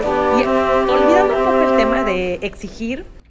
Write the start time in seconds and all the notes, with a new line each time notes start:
0.00 B3 D4 G4 D5
0.43 C4 E5
0.87 B3 D4 D5
1.30 C4 E5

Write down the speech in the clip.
Y olvidando un poco el tema de exigir,